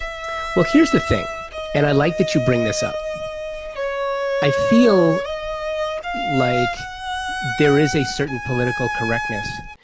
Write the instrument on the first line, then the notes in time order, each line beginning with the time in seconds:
violin
0.00 E5
1.52 D#5
3.75 C#5
5.24 D#5
6.03 F5
6.76 F#5
8.27 G#5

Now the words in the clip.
Well, here's the thing, and I like that you bring this up. I feel like there is a certain political correctness